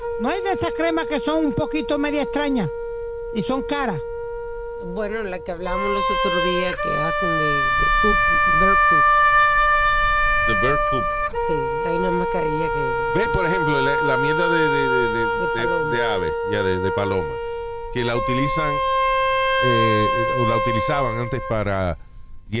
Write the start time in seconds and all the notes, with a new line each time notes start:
0.00 A#4
5.64 C5
6.76 D5
11.33 A#4
18.13 C5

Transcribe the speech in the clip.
No hay de esas cremas que son un poquito media extrañas y son caras. Bueno, la que hablamos los otros días que hacen de, de poop, bird poop. The bird poop. Sí, hay una mascarilla que... Ve, por ejemplo, la, la mierda de, de, de, de, de- paloma. de ave, ya de, de paloma, que la utilizan, eh, o la utilizaban antes para, y